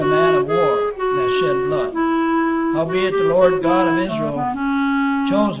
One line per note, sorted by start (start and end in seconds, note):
0.00 0.45 F#4
0.45 0.93 G#4
0.96 1.91 F#4
1.91 2.86 E4
2.86 3.09 F#4
3.09 3.33 G4
3.37 3.60 F#4
3.60 4.07 E4
4.07 4.31 A3
4.34 4.54 B3
4.54 5.50 C#4